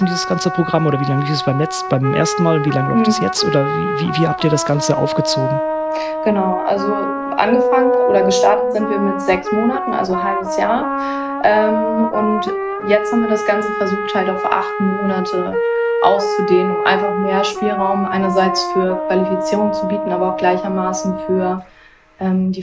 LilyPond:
\new Staff \with { instrumentName = "trombone" } { \time 4/4 \tempo 4 = 89 fis'2. gis'4 | fis'4 gis'4 fis'8 e'8 dis'4~ | dis'2 cis'4 b4~ | b4 cis'4 gis'8 fis'8 f'8 dis'8 |
cis'4 dis'4 f'8 g'8 gis'4~ | gis'2. ais'4 | gis'2 fis'4 f'4 | dis'1 | }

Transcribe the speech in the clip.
denn dieses ganze Programm oder wie lange lief es beim, Netz, beim ersten Mal und wie lange läuft es mhm. jetzt oder wie, wie, wie habt ihr das Ganze aufgezogen? Genau, also angefangen oder gestartet sind wir mit sechs Monaten, also halbes Jahr. Ähm, und jetzt haben wir das Ganze versucht halt auf acht Monate auszudehnen, um einfach mehr Spielraum einerseits für Qualifizierung zu bieten, aber auch gleichermaßen für ähm, die